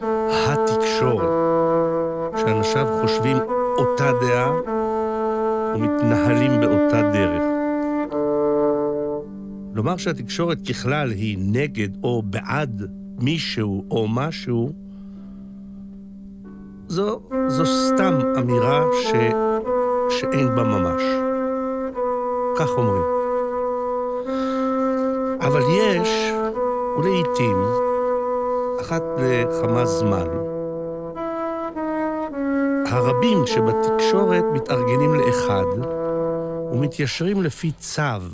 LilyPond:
\new Staff \with { instrumentName = "bassoon" } { \time 4/4 \tempo 4 = 52 a4 e4 a4 b4 | a4 d'2 d4 | g1~ | g2. c'4 |
b8 a8 b8 c'4. b4~ | b4 c'4 b8 a8 b4~ | b4 e2 e'8 dis'8 | cis'8 b8 a4 b4 e4 | }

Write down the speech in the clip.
התקשורת, שאנשיו חושבים אותה דעה ומתנהלים באותה דרך. לומר שהתקשורת ככלל היא נגד או בעד מישהו או משהו, זו, זו סתם אמירה ש, שאין בה ממש. כך אומרים. אבל יש, ולעיתים, אחת לכמה זמן, הרבים שבתקשורת מתארגנים לאחד ומתיישרים לפי צו,